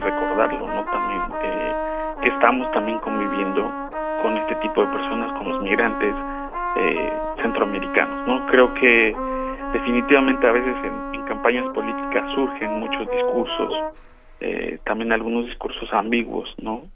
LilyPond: \new Staff \with { instrumentName = "trombone" } { \time 4/4 \tempo 4 = 138 d'4. dis'8 f'4 dis'4~ | dis'4 cis'4 dis'4 cis'4~ | cis'4 dis'2 cis'4~ | cis'8 c'8 cis'2 f'4 |
dis'4 cis'2.~ | cis'4 c'4 cis'2~ | cis'2~ cis'8 c'8 cis'4~ | cis'4 dis'8 cis'8 b4 e'8 dis'8 | }